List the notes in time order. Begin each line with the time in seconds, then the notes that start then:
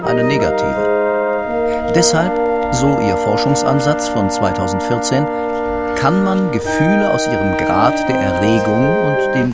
0.00 G3 D#4 A#4 D#5
0.38 F5
0.73 G#3 C5
1.45 A#3 A#4
2.17 D4
6.64 D#4 G5
7.72 D4
8.05 C4 C5
8.41 A#3
8.80 G#3
9.13 G3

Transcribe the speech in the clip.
eine negative. Deshalb so ihr Forschungsansatz von 2014, kann man Gefühle aus ihrem Grad der Erregung und dem